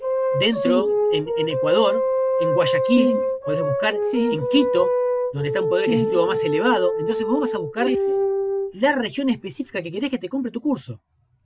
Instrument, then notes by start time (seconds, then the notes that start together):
horn
0.00 C5
0.52 C#5
0.74 G#4
1.25 A#4
1.49 C5
3.42 C#5
3.89 G#4
4.13 A#4
4.38 B4
5.36 A4
7.77 G4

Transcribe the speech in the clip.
dentro, en, Ecuador, en Guayaquil, podés buscar en Quito, donde está un poder adquisitivo más elevado. Entonces vos vas a buscar la región específica que querés que te compre tu curso.